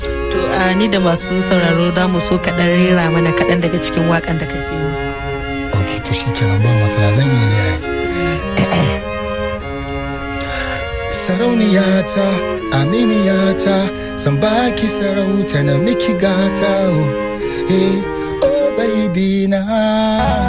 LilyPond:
<<
  \new Staff \with { instrumentName = "violin" } { \time 4/4 \tempo 4 = 100 cis''2 fis''4 dis''4 | f''8 dis''8 cis''4 dis''4 f''4~ | f''2~ f''8 fis''8 gis''4 | fis''4 f''4 dis''2 |
f''2. dis''4~ | dis''4 cis''2 dis''4~ | dis''2 c''4 cis''4 | c''4 ais'2 c''4 | }
  \new Staff \with { instrumentName = "violin" } { \time 4/4 gis'4 ais'8 c''8 cis''4. c''8~ | c''4 ais'4 gis'2~ | gis'2 ais'4 c''4 | ais'4 gis'8 cis''4. c''4 |
cis''1 | c''4 cis''4. cis'8 gis'4~ | gis'2. ais'4 | gis'2 g'4 gis'4 | }
  \new Staff \with { instrumentName = "viola" } { \time 4/4 f'2 ais'4 gis'4~ | gis'8 fis'8 f'4 dis'4 cis'4~ | cis'4. dis'8 cis'4 dis'4 | cis'8 dis'8 f'4 ais'4 gis'4~ |
gis'2 ais'2 | gis'8 fis'8 e'8 f'8 fis'4 c'4~ | c'2 f'4 dis'4~ | dis'4 f'4 dis'2 | }
  \new Staff \with { instrumentName = "cello" } { \time 4/4 cis'8 c'8 ais4 fis4 gis4 | f4 ais4 c'4 cis'4 | cis4 cis'8 c'8 ais4 gis4 | ais8 c'8 cis'4 g4 gis4 |
cis4 cis'8 c'8 ais8 gis8 fis4 | gis4 a2 gis4~ | gis2. g4 | gis4 cis4 dis4 gis4 | }
>>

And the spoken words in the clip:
To a ni da masu sauraro da mu so kaɗan rera mana kaɗan daga cikin waƙan da kake yi. ok to shi kenan ba matsala. Zan iya yayi sarauniyata aminiyata zan baki sarauta na miki gata. O eh oh baby na.